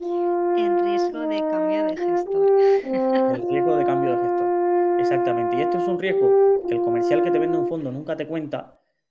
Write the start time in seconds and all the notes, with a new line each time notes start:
0.00 F4
1.12 D#4
1.97 F4
2.26 G4
2.83 C4
3.37 F4
6.05 G4
6.63 F4